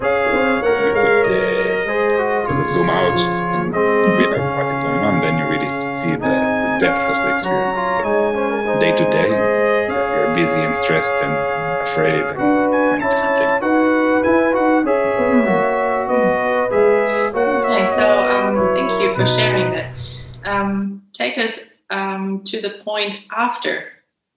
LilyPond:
<<
  \new Staff \with { instrumentName = "trumpet" } { \time 4/4 \tempo 4 = 97 f''4 fis''8 f''8 dis''2 | cis''2 dis''4 f''4~ | f''2 gis''4 f''4 | ais''4 gis''2 dis''4 |
f''1 | fis''8 gis''8 a''4 fis''4 gis''8 fis''8 | e''2 dis''4 e''4 | fis''8 e''8 dis''4 cis''4 b'4 | }
  \new Staff \with { instrumentName = "horn" } { \time 4/4 cis''2. c''4 | gis'1~ | gis'1 | cis''4. c''16 ais'16 c''2 |
cis''1 | b'4 cis''4 b'2 | cis''2 b'2 | cis''4. b'4 ais'8 fis'4 | }
  \new Staff \with { instrumentName = "trombone" } { \time 4/4 gis'4 ais'2 gis'8 fis'8 | f'2 c'4 cis'4~ | cis'2 dis'4 cis'4 | fis'8 f'8 dis'8 cis'8 dis'4 gis'4~ |
gis'1 | fis'4 e'4 fis'4 e'8 fis'8 | gis'4 fis'2 gis'4 | fis'2 e'4 dis'4 | }
  \new Staff \with { instrumentName = "tuba" } { \time 4/4 cis'8 c'8 ais8 gis8 fis4 gis4 | cis4 f4 gis4 cis4~ | cis2 c'4 cis'4 | fis4 gis2. |
cis'1 | d'4 cis'4 dis'4 e'8 dis'8 | cis'8 b8 ais4 b4 gis4 | ais4 b4 fis4 b,4 | }
>>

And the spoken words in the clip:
when you could uh, sort of zoom out and mm-hmm. realize what is going on, then you really see the, the depth of the experience. But day to day, yeah, you're busy and stressed and afraid and many different things. Hmm. Hmm. Okay, so um, thank you for sharing that. Um, take us um, to the point after